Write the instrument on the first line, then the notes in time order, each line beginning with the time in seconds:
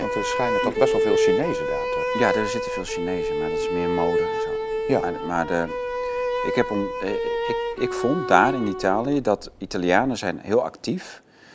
violin
0.00 B4
0.74 A4
1.42 B4
2.87 A4
5.32 A#4
5.67 B4
7.05 A#4
7.76 F#4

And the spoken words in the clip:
Want er schijnen toch best wel veel Chinezen daar te... ja, er zitten veel Chinezen, maar dat is meer mode en zo. Ja. Maar, maar de, ik, heb on, eh, ik, ik vond daar in Italië dat Italianen zijn heel actief.